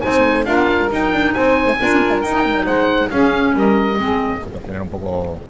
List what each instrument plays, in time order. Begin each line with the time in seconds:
0.00 double bass C4, clarinet D#4, saxophone C5, oboe G#5
0.45 double bass D4, clarinet F4, saxophone A#4, oboe F5
0.89 clarinet D#4, double bass D#4, oboe G5
1.12 double bass D4
1.33 double bass C4, saxophone C5, oboe G#5
1.79 double bass D4, clarinet F4, saxophone A#4
2.21 double bass D#4, clarinet D#4, oboe G5
2.64 double bass G#3, saxophone C5, oboe F#5
3.09 clarinet C#4, double bass C#4, saxophone G#4, oboe F5
3.54 double bass G3, saxophone A#4, oboe D#5
3.95 double bass G#3, clarinet C4, saxophone G#4